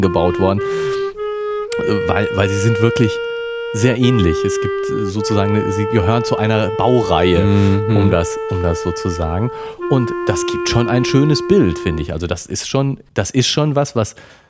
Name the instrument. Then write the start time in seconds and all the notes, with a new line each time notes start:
clarinet
0.00 F4
0.54 G4
1.14 G#4
1.67 A#4
3.99 G4
5.13 A4
9.78 F4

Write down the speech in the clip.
gebaut worden, weil, weil sie sind wirklich sehr ähnlich. Es gibt sozusagen, sie gehören zu einer Baureihe, um das, um das so zu sagen. Und das gibt schon ein schönes Bild, finde ich. Also das ist schon, das ist schon was, was,